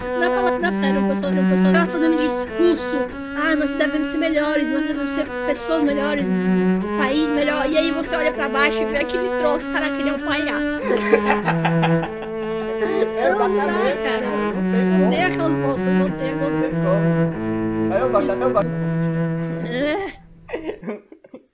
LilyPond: \new Staff \with { instrumentName = "cello" } { \time 4/4 \tempo 4 = 97 b4 g4 fis4 b4 | a8 b8 cis'2 dis'4 | cis'8 b8 ais8 gis8 fis4 gis8 ais8 | c'8 cis'8 b8 a4 b4 cis'8~ |
cis'8 d'4 gis4 e4 a8~ | a4. gis4 a8 gis8 fis8~ | fis8 cis4 fis8 dis4 e4 | a,4 b,4 e2 | }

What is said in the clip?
Não dá pra lá. Não, sério, um pessoal, um pessoal tá fazendo discurso. Ah, nós devemos ser melhores, nós devemos ser pessoas melhores país melhor. E aí você olha para baixo e vê aquele troço, cara, ele é um palhaço. Exatamente, não dá, cara. cara. Não tem como. Odeio aquelas voltas, odeio, odeio. Não tem como. Mas eu gosto, até eu gosto, não vou mentir, não. É.